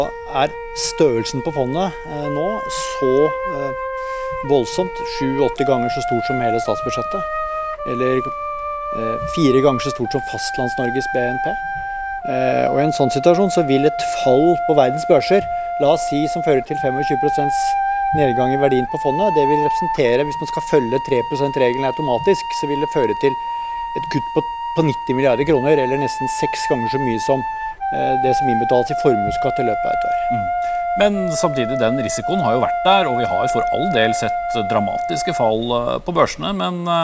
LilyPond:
\new Staff \with { instrumentName = "flute" } { \time 4/4 \tempo 4 = 54 ais'2 c''2 | ais'4 f''4 dis''4 d''4~ | d''4 g''2 f''4~ | f''2. g''4~ |
g''4 a''4 ais''2~ | ais''2. a''4~ | a''4 g''4 f''2 | e''4 f''2. | }